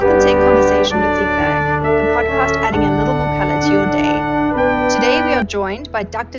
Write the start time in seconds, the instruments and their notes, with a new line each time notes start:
0.00 tuba G3, trombone B3, horn D4, trumpet G4
0.90 tuba F#3, trombone D4, horn A4, trumpet D5
1.38 tuba D3
1.81 tuba A3, trumpet E5
2.27 trombone C#4
2.71 tuba D3, trombone D4, trumpet F#5
3.62 tuba D4
4.51 tuba B3, horn B4, trumpet G5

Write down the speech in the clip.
Welcome to In Conversation with Siegwerk, the podcast adding a little more color to your day. Today we are joined by Dr.